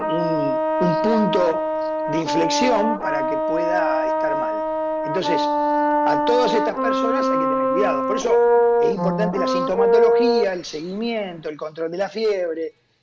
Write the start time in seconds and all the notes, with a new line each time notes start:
0.00 D#4
2.24 D4
3.01 D#4
5.22 D4
6.75 C4
8.26 A#3
8.95 F3
9.34 C4
9.73 A#3